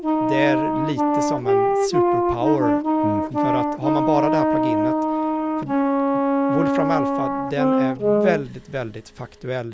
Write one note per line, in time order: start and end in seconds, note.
0.00 0.93 D#4
0.93 1.40 D4
1.42 1.88 G4
1.88 2.35 F4
2.38 2.58 D#4
2.58 2.81 D4
2.81 3.28 D#4
3.30 3.77 D4
3.79 5.64 D#4
5.64 7.51 C#4
7.53 7.96 C4
7.96 8.43 G#3